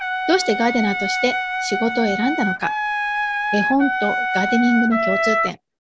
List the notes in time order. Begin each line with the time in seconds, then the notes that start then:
0.00 F#5
2.60 G#5
3.79 F#5
4.91 E5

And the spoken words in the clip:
どうしてガーデナーとして仕事を選んだのか、絵本とガーデニングの共通点、